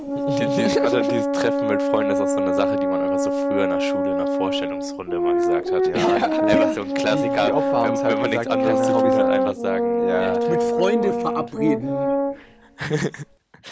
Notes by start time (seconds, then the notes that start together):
0.00 C#4
5.06 F4
5.65 F#4
5.93 F4
6.20 D#4
6.77 C#4
8.43 C4
9.55 A#3
11.54 A3
11.79 C#4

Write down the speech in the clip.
Die, die, also dieses Treffen mit Freunden ist auch so eine Sache, die man einfach so früher in der Schule in der Vorstellungsrunde immer gesagt hat. Ja, natürlich. Einfach so ein Klassiker. Die- die Opfer wenn, halt wenn man nichts anderes zu tun Hobbys hat, einfach sagen. Ja. treffe Mit Freunde Freunden. verabreden.